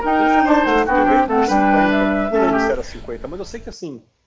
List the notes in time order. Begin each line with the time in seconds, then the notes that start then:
0.00 D#4 A#4 G5
0.44 D4 C5 A5
0.64 A3 F#5
0.85 B3 D4 F#4 G5
1.05 C4 G4
1.26 A3 C4 A4 F#5
1.46 G3 D4 B4 G5
1.90 E5
2.29 A3 C#4 A4
2.52 G4